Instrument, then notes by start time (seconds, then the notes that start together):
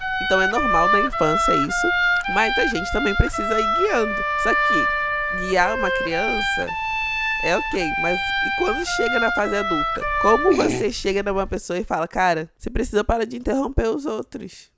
oboe
0.00 F#5
0.54 D5
1.11 E5
1.68 F5
2.23 G5
2.74 F5
3.32 E5
3.88 D5
5.56 C5
6.10 G5
6.66 A5
7.79 G5
8.86 F5
9.43 E5
10.00 D5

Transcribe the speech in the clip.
Então é normal da infância isso. Mas a gente também precisa ir guiando. Só que guiar uma criança é ok, mas e quando chega na fase adulta? Como você chega numa pessoa e fala, cara, você precisa parar de interromper os outros?